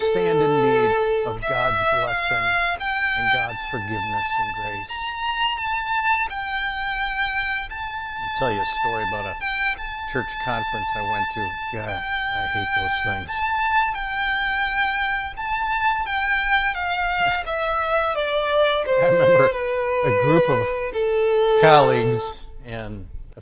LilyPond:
\new Staff \with { instrumentName = "violin" } { \time 4/4 \tempo 4 = 86 a'2 e''4 f''4 | g''4 a''2 ais''4 | a''4 g''2 a''4~ | a''4. g''8 a''2~ |
a''4 g''2 a''4 | g''2 a''4 g''4 | f''4 e''4 d''4 c''4 | b'2 a'2 | }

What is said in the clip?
stand in need of God's blessing and God's forgiveness and grace. I'll tell you a story about a church conference I went to. Guy, I hate those things. I remember a group of colleagues and a